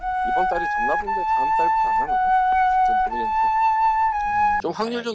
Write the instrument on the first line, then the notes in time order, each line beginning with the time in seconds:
flute
0.00 F#5
0.51 G#5
1.06 A5
2.05 F#5
3.09 A5
4.11 G#5